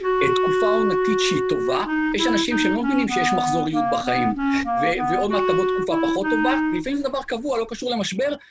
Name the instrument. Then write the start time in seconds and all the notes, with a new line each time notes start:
clarinet
0.00 F#4
1.84 D#4
2.16 E4
2.47 D#4
2.79 C#4
3.06 B3
3.72 A#3
4.03 B3
4.34 C#4
4.63 A#3
4.95 B3
5.27 F#4
5.87 E4
6.20 D#4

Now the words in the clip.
אה, תקופה עונתית שהיא טובה, יש אנשים שהם לא מבינים שיש מחזוריות בחיים, ו- ועוד מעט תבוא תקופה פחות טובה, לפעמים זה דבר קבוע, לא קשור למשבר,